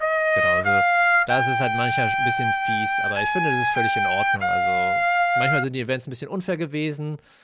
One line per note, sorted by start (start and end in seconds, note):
0.00 0.62 D#5
0.64 1.27 F5
1.28 3.15 G5
3.15 3.75 G#5
3.75 4.38 G5
4.40 5.64 F5